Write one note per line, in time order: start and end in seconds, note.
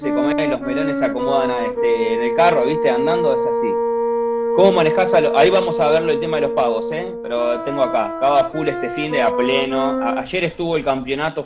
0.00 0.58 D4
0.59 1.16 C#4
1.16 1.73 B3
1.74 7.35 A#3
7.35 8.51 E4
8.52 9.08 F4
9.08 9.66 B3
9.68 10.26 C4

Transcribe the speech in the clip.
se comen y los melones se acomodan este, en el carro, ¿viste? Andando, es así. ¿Cómo manejás a Ahí vamos a verlo el tema de los pagos, ¿eh? Pero tengo acá, acaba full este fin de a pleno. ayer estuvo el Campeonato